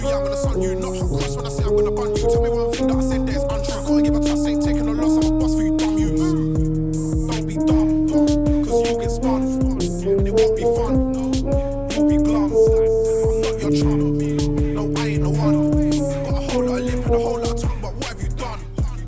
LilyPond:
\new Staff \with { instrumentName = "tuba" } { \time 4/4 \tempo 4 = 109 cis'4 fis4 cis4 gis4 | ais4 c'4 cis'4 d'4~ | d'4 dis'2 dis4~ | dis4.~ dis16 dis'4 d'4 ais16~ |
ais8. c'4 f8 g8 a8 ais8 c'16~ | c'8. cis'4 d'4 a4~ a16~ | a8. d2.~ d16 | d'4 cis'4 b4 ais4 | }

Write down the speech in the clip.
Yeah, I'm gonna sun you. Not hot cross when I say I'm gonna bun you. Tell me one thing that I said that's untrue. Couldn't give a toss, ain't taking a loss. I'm a boss for you, dumb you. Don't be dumb, cause you'll get spun. And it won't be fun. You'll be glum. I'm not your chum. No, I ain't the one. Got a whole lot of lip and a whole lot of tongue, but what have you done?